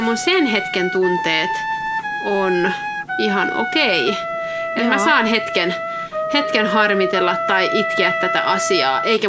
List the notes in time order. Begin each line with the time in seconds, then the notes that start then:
0.00 F#5
1.01 A5
2.02 G#5
3.07 F#5
4.06 E5
6.11 D#5
7.13 E5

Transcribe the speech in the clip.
mun sen hetken tunteet on ihan okei. Että mä saan hetken, hetken harmitella tai itkeä tätä asiaa, eikä